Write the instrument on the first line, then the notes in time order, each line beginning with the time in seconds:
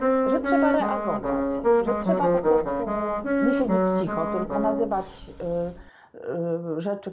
bassoon
0.00 C4
0.42 C#4
0.79 G#3
1.22 C#3
1.63 A#3
1.86 G#3
2.04 F#3
2.21 F3
2.43 D#3
2.64 C#3
2.85 G#3
3.23 C#4
3.68 F#3
4.05 G#3
4.48 C#3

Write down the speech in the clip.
że trzeba reagować, że trzeba po prostu nie siedzieć cicho, tylko nazywać y, y, rzeczy,